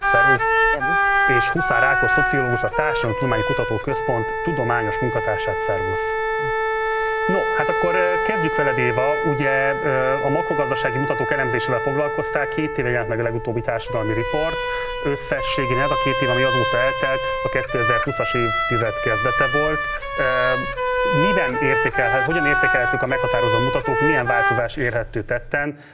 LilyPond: \new Staff \with { instrumentName = "oboe" } { \time 4/4 \tempo 4 = 78 g'8 a'8 g'4 fis'4. ais'8 | b'4 a'2.~ | a'1~ | a'1~ |
a'2 b'2 | c''2. d''8 e''8~ | e''8 d''4. cis''4 b'4 | a'8 g'8 fis'4 b'4 a'8 g'8 | }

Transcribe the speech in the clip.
Szervusz! Szervusz! És Huszár Ákos szociológus, a Tudományi Kutató Központ tudományos munkatársát. Szervusz! Szervusz! No, hát akkor kezdjük veled, Éva. Ugye a makrogazdasági mutatók elemzésével foglalkoztál, két éve jelent meg a legutóbbi társadalmi riport. Összességében ez a két év, ami azóta eltelt, a 2020-as évtized kezdete volt miben értékelhet, hogyan értékelhetők a meghatározó mutatók, milyen változás érhető tetten?